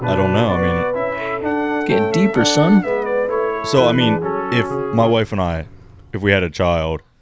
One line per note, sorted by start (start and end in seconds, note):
0.00 0.47 B2
0.00 0.49 D4
0.00 0.47 F#4
0.00 0.47 B4
0.47 0.94 B3
0.47 0.93 F#4
0.47 1.18 B4
0.47 0.94 D5
0.93 1.41 C#4
0.93 1.40 E4
0.93 1.41 E5
1.18 2.82 A4
1.40 1.86 D4
1.40 1.87 D4
1.40 1.89 F#5
1.86 2.33 A3
1.86 2.34 C#4
1.86 2.12 G5
2.12 2.35 E5
2.35 2.82 D4
2.35 2.84 D4
2.35 2.82 F#5
2.82 3.28 G#3
2.82 3.27 B3
2.82 3.52 B4
2.82 3.05 E5
3.05 3.28 D5
3.27 3.75 A3
3.27 3.97 E4
3.27 3.75 C#5
3.52 3.98 A4
3.75 4.22 E3
3.75 4.21 B4
3.97 4.21 D4
3.97 4.45 G#4
4.22 4.69 F#3
4.22 5.16 C#4
4.22 4.69 A4
4.49 4.94 F#4
4.69 5.16 C#3
4.69 5.16 G#4
4.94 5.17 F4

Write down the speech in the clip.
I don't know. I mean, It's getting deeper, son. so I mean, if my wife and I, if we had a child